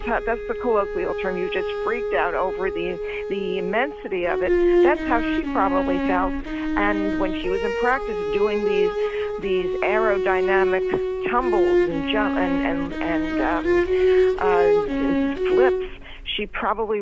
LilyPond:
\new Staff \with { instrumentName = "viola" } { \time 4/4 \tempo 4 = 121 gis'1~ | gis'1~ | gis'8 fis'8 f'4 dis'4 cis'4~ | cis'4 dis'2 ais'4 |
gis'2. fis'4~ | fis'2. f'4 | cis'2 dis'4. f'8 | fis'4 gis'4 cis'4 fis'4 | }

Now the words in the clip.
how, that's the colloquial term. You just freaked out over the the immensity of it. That's how she probably felt. And when she was in practice doing these these aerodynamic tumbles and jump and and and um, uh, flips, she probably